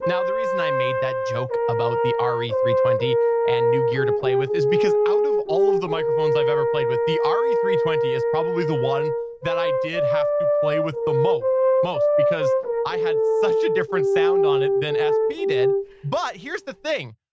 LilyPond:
\new Staff \with { instrumentName = "horn" } { \time 4/4 \tempo 4 = 121 c''2. ais'4~ | ais'4 c''4 ais'2 | gis'8 g'8 gis'2 g'8. gis'16 | ais'1~ |
ais'2. c''4 | d''2 ais'4 c''4 | d''4 c''8 ais'8 a'2 | g'2 a'4 g'4 | }